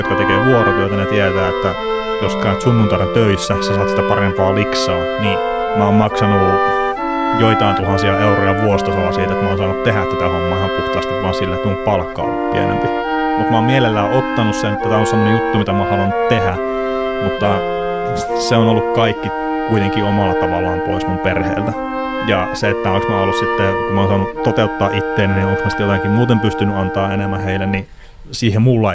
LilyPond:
<<
  \new Staff \with { instrumentName = "flute" } { \time 4/4 \tempo 4 = 69 c''8 d''8 e''2 d''4~ | d''4 e''4 f''4 g''4 | a''8 g''8 f''2 e''4~ | e''2 f''4 g''4 |
gis''4 g''4 f''4 e''4 | f''2 g''2~ | g''4. gis''8 ais''2 | g''1 | }
  \new Staff \with { instrumentName = "oboe" } { \time 4/4 g'4 c''2. | b'4 c''2 d''4 | e''4 d''4 c''8 b'8 c''4~ | c''2 ais'2 |
c''4 cis''4 c''8 cis''8 c''4~ | c''4 ais'2.~ | ais'4 c''4 d''2 | ais'1 | }
  \new Staff \with { instrumentName = "clarinet" } { \time 4/4 e'8 f'8 g'4 a'2 | g'2 a'4 g'4 | e'4 a'4 g'2~ | g'2 f'4 dis'4~ |
dis'4 f'8 e'8 f'8 ais'8 g'4 | gis'4 f'4 dis'2~ | dis'2 f'2 | dis'1 | }
  \new Staff \with { instrumentName = "bassoon" } { \time 4/4 c4 c'8 b8 a8 g8 f4 | g4 c'4 b8 a8 b4 | cis'4 d'4 g4 c'4~ | c'2 d'4 dis'4 |
c'4 ais4 gis8 ais8 c'4 | f4 ais4 dis'4 dis4 | dis'8 d'8 c'4 ais2 | dis1 | }
>>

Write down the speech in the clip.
jotka tekee vuorotyötä, ne tietää, että jos käyt sunnuntaina töissä, sä saat sitä parempaa liksaa, niin mä oon maksanut joitain tuhansia euroja vuostasolla siitä, että mä oon saanut tehdä tätä hommaa ihan puhtaasti vaan sillä, että mun palkka on ollut pienempi. Mutta mä oon mielellään ottanut sen, että tämä on semmoinen juttu, mitä mä halunnut tehdä, mutta se on ollut kaikki kuitenkin omalla tavallaan pois mun perheeltä. Ja se, että onko mä ollut sitten, kun mä oon saanut toteuttaa itteeni, niin onko mä sitten jotakin muuten pystynyt antaa enemmän heille, niin siihen mulla